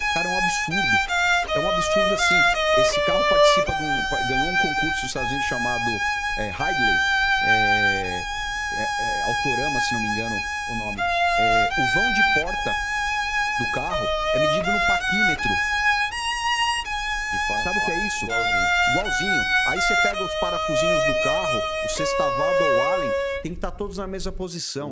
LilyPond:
\new Staff \with { instrumentName = "violin" } { \time 4/4 \tempo 4 = 82 gis''4 g''8 f''8 dis''4 f''8 dis''8 | d''4 g''2 gis''4~ | gis''4 g''2 gis''4~ | gis''2. f''4 |
g''4 gis''2 dis''4 | f''8 fis''8 gis''4 ais''4 gis''4~ | gis''4 f''4 fis''4 f''8 dis''8~ | dis''2 cis''2 | }